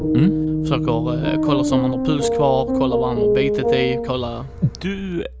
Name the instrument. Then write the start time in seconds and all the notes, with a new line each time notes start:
tuba
0.00 D#3
1.23 D#4
1.45 D4
1.70 C4
2.19 A#3
2.67 C4
2.90 A#3
3.14 G#3
3.62 A#3